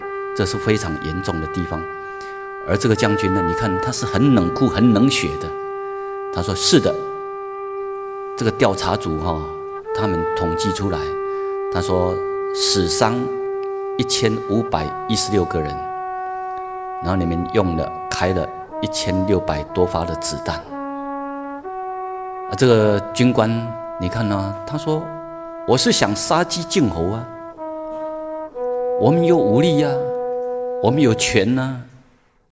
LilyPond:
\new Staff \with { instrumentName = "trombone" } { \time 4/4 \tempo 4 = 61 g'2. a'4 | g'1~ | g'2 a'4 g'4~ | g'2. fis'4~ |
fis'2. dis'4 | e'4 cis'4 fis'4 e'4~ | e'1 | dis'4 b2. | }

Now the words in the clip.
这是非常严重的地方。而这个将军呢，你看他是很冷酷、很冷血的。他说：“是的，这个调查组哈，他们统计出来，他说死伤。”一千五百一十六个人，然后你们用了开了一千六百多发的子弹。啊，这个军官，你看呢？他说：“我是想杀鸡儆猴啊，我们有武力呀，我们有权呢。